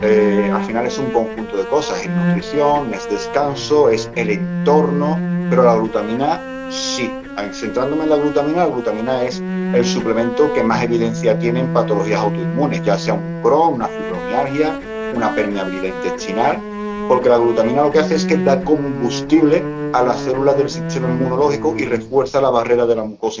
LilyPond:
\new Staff \with { instrumentName = "cello" } { \time 4/4 \tempo 4 = 87 g4 a4 ais4 f8 a8 | ais4 ais,4 f2~ | f8 ais8 c'4. cis'4.~ | cis'8 ais4 fis4 b4 e8~ |
e1 | a8 b8 cis'8 a8 d'8 cis'8 b8 a8 | gis4 a4 fis4 cis4 | d4 cis8 d8 e4 a,4 | }